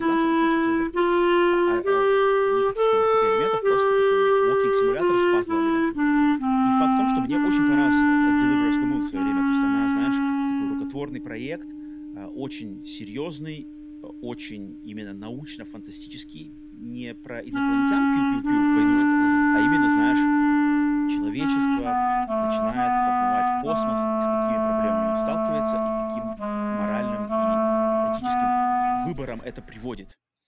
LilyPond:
\new Staff \with { instrumentName = "clarinet" } { \time 4/4 \tempo 4 = 66 e'4 f'4 g'4 a'4 | g'4. f'8 e'8 d'8 c'4 | d'2 cis'2 | d'1~ |
d'2.~ d'16 cis'8.~ | cis'16 d'2.~ d'16 cis'8 | b8 a8 b4 a2~ | a4 gis4 a4 b4 | }